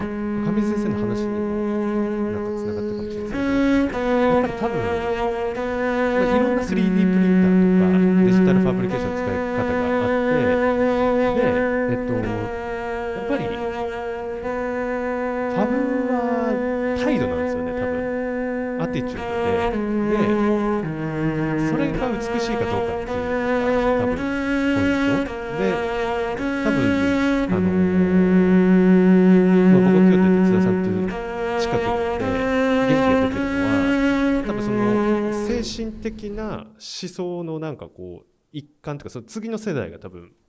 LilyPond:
\new Staff \with { instrumentName = "cello" } { \time 4/4 \tempo 4 = 54 gis2. cis'8 b8 | ais4 b4 fis2 | b2. ais4~ | ais4 b2.~ |
b4~ b16 ais8 gis4 dis4 ais16~ | ais8. b4 cis'4 ais4 cis'16~ | cis'8. fis2.~ fis16 | ais4 c'4 cis'4 gis4 | }